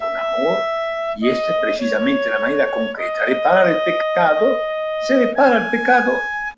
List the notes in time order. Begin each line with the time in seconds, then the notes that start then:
0.00 E5
1.21 D#5
1.78 C#5
2.96 D#5
5.34 G#5